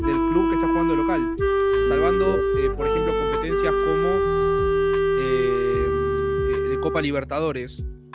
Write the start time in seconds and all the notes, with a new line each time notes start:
0.00 E4
1.37 G4
2.76 A4
3.48 G4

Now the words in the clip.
del club que está jugando local, salvando, eh, por ejemplo, competencias como eh, eh Copa Libertadores,